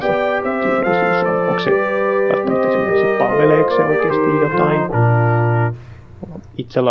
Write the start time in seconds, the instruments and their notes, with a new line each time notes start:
0.00 tuba B3, trombone G4, horn D5, trumpet G5
0.42 tuba C4, horn C5, trumpet E5
0.82 tuba F3, trombone A4, trumpet F5
1.24 trumpet D5
1.64 tuba G3, trombone G4, horn B4
2.43 tuba C4, horn C5, trumpet D#5
2.87 tuba G3, horn A#4
3.27 tuba A3, trombone F4, horn C5
3.68 tuba A#3, trumpet D5
3.88 trombone G4, horn A#4
3.98 trombone G#4
4.08 tuba D#3, trombone G4, trumpet C5
4.47 tuba F3, trombone F4, horn A4
4.69 trombone D#4
4.91 tuba A#2, trombone D4, horn F4, trumpet A#4